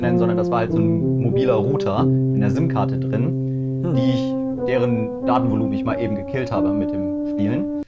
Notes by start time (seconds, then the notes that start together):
0.00 F3
0.69 E3
1.00 C3
1.30 G3
1.96 C3
3.91 C4
4.57 B3
5.21 C4
5.87 C#4
6.53 D4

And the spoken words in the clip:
nennen, sondern das war halt so ein mobiler Router mit einer SIM-Karte drin, die ich, deren Datenvolumen ich mal eben gekillt habe mit dem Spielen.